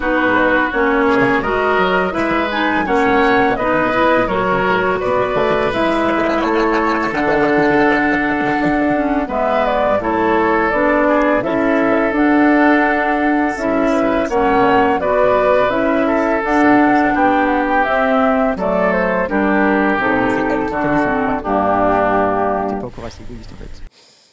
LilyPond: <<
  \new Staff \with { instrumentName = "flute" } { \time 4/4 \tempo 4 = 84 b'4 cis''4 dis''4 e''8 gis''8 | fis''4 dis''4 cis''4 d''4 | e''4 cis''4 fis''2~ | fis''4 e''8 d''8 cis''4 d''4 |
e''4 fis''2 e''4 | fis''4 d''4 e''4 fis''4 | g''8 fis''16 g''16 e''4 d''8 c''8 ais'4 | a'2 g'2 | }
  \new Staff \with { instrumentName = "oboe" } { \time 4/4 fis'4. gis'8 ais'4 b'4 | cis''4 b'4 ais'4 b'4~ | b'4 a'2.~ | a'4 b'4 a'4. gis'8 |
a'2.~ a'8 b'8 | cis''4 b'4. a'4. | g'2 a'4 g'4~ | g'4 fis'4 d'2 | }
  \new Staff \with { instrumentName = "clarinet" } { \time 4/4 dis'4 cis'4 fis'4 e'8 dis'8 | cis'4 dis'8 e'8 fis'2 | e'2 d'2~ | d'8 cis'8 b4 e'4 d'4 |
e'4 d'2 e'4 | cis'4 fis'4 e'4 d'4~ | d'4 c'4 a4 d'4 | dis'4 d'8 c'8 ais2 | }
  \new Staff \with { instrumentName = "bassoon" } { \time 4/4 b4 ais4 gis8 fis8 gis4 | ais4 b4 fis4 b8 a8 | gis4 a4 d2 | d'4 gis4 a4 b4 |
cis'4 d'2 cis'4 | ais4 b4 cis'4 d'4 | b4 c'4 fis4 g4 | c4 d4 g,2 | }
>>